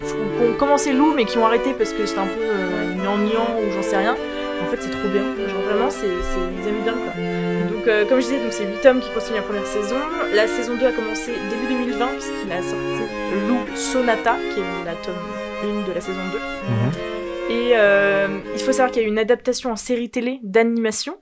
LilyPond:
<<
  \new Staff \with { instrumentName = "violin" } { \time 4/4 \tempo 4 = 101 a'4. d''4. e''4 | fis''4 e''8 d''8 c''4 d''4 | e''4 d''4 e''4 f''4~ | f''4 d''2. |
dis''4 f''4 g''4 gis''4 | f''8 ais''8 gis''2 fis''4 | f''4 dis''2 f''4 | dis''4 cis''2 c''4 | }
  \new Staff \with { instrumentName = "violin" } { \time 4/4 fis'8 g'8 a'4 b'4 a'4~ | a'4 b'4 a'4~ a'16 g'8.~ | g'2. f'4 | a'4 ais'2 d''4 |
c''4 ais'2 gis'4~ | gis'4 cis''4 c''4 ais'4 | gis'8 ais'8 c''2 cis''4~ | cis''8 c''4. ais'4 gis'4 | }
  \new Staff \with { instrumentName = "viola" } { \time 4/4 d'8 e'8 fis'8 e'8 fis'4 e'4 | d'4 b4 e'4 d'4 | c'4 g4 c'2 | f'2. g'4~ |
g'4 f'4 dis'2 | cis'8 dis'8 f'4 dis'4 cis'8 dis'8 | f'8 g'8 gis'2. | ais'8 f'4. g'4 dis'4 | }
  \new Staff \with { instrumentName = "cello" } { \time 4/4 d4 d'8 cis'8 b4 cis'4 | d'4 gis4 a4 b4 | c'4 b4 c'4 a4 | f4 ais2 b4 |
c'4 d'4 dis'4 c'4 | cis'4 cis4 gis4 ais8 c'8 | cis'4 gis2 cis'4 | g8 a8 ais4 dis4 gis4 | }
>>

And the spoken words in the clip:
ou qui ont commencé Lou, mais qui ont arrêté parce que c'était un peu euh, Ouais. gnangnan ou j'en sais rien. Et en fait, c'est trop bien. Mm. Genre vraiment, c'est, c'est, ils aiment bien quoi. Donc, euh, comme je disais, donc c'est 8 tomes qui continuent la première saison. La saison 2 a commencé début 2020, puisqu'il a sorti Lou Sonata, qui est la tome 1 de la saison 2. Mhm. Et euh, il faut savoir qu'il y a eu une adaptation en série télé d'animation